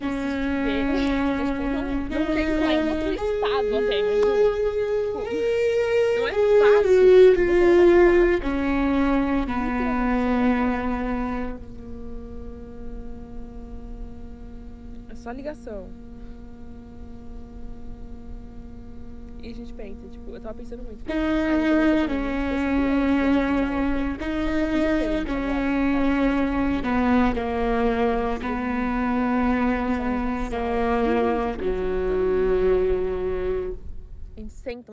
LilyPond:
\new Staff \with { instrumentName = "viola" } { \time 4/4 \tempo 4 = 57 cis'2 dis'4 gis'4~ | gis'4 ais'4 gis'8 fis'8 f'4 | cis'4 b2 ais4~ | ais1~ |
ais1 | dis'4 cis'2 dis'4 | cis'4. b8 ais4 b4~ | b4 ais4 fis2 | }